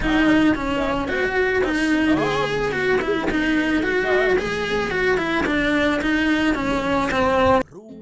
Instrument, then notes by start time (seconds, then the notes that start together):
cello
0.01 D#4
0.55 C#4
1.08 F#4
1.63 D#4
2.17 G#4
2.71 F#4
3.01 E4
3.30 D#4
3.82 F#4
4.38 G#4
4.91 F#4
5.17 E4
5.46 D4
6.01 D#4
6.55 C#4
7.11 C4